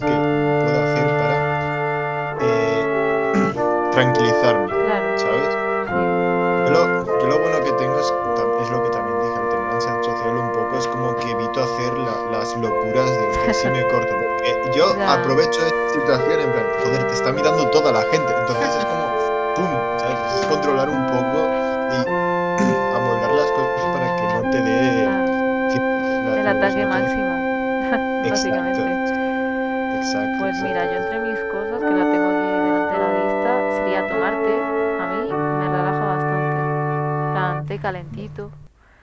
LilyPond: <<
  \new Staff \with { instrumentName = "trumpet" } { \time 4/4 \tempo 4 = 51 f''2 e''4 d''4 | e''4 f''4 dis''8 d''4.~ | d''2~ d''8. c''4~ c''16~ | c''8. d''4 e''4 f''4 g''16~ |
g''2~ g''8. a''4~ a''16~ | a''8. g''2.~ g''16~ | g''2. fis''4 | e''2 d''2 | }
  \new Staff \with { instrumentName = "horn" } { \time 4/4 a'2~ a'8 g'8 f'4 | ais'4 a'4 c''4 ais'4~ | ais'2~ ais'8. c''4~ c''16~ | c''8. ais'2 c''4 d''16~ |
d''4.~ d''16 c''2~ c''16~ | c''1~ | c''2 a'2 | b'4 a'2. | }
  \new Staff \with { instrumentName = "trombone" } { \time 4/4 d'2 cis'4 d'4 | g'4 c'4 f'2~ | f'1~ | f'4.~ f'16 g'4 f'4~ f'16~ |
f'4.~ f'16 e'4 f'4~ f'16~ | f'8. e'2.~ e'16~ | e'2. d'4~ | d'4 cis'4 fis'2 | }
  \new Staff \with { instrumentName = "tuba" } { \time 4/4 d2 a4 ais8 a8 | g4 f4 a4 ais4~ | ais2~ ais8. a4~ a16~ | a8. ais4 a8 g8 a4 ais16~ |
ais16 a8 ais8 g8 c'4 f8 g8 a16~ | a16 f8 c'2.~ c'16~ | c'2 cis'4 d'4 | g4 a4 d2 | }
>>